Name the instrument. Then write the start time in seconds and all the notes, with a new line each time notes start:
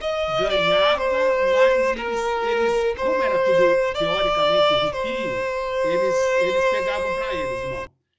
violin
0.00 D#5
0.49 D5
0.97 C5
1.96 A#4
2.97 C5
3.94 D5
4.92 C5